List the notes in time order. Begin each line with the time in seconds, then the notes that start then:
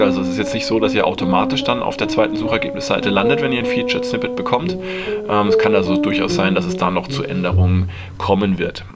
0.00 C4
0.39 C#4
0.79 C4
0.96 A#3
1.20 C4
1.58 C#4
2.00 D#4
2.41 C#4
3.00 B3
3.19 A#3
3.61 B3
4.65 F#3
5.04 G#3
5.45 A3
5.85 D4
6.28 F3
6.67 F#3
7.08 C#3
7.49 F#2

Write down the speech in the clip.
Also es ist jetzt nicht so, dass ihr automatisch dann auf der zweiten Suchergebnisseite landet, wenn ihr ein Featured Snippet bekommt. Ähm, es kann also durchaus sein, dass es da noch zu Änderungen kommen wird.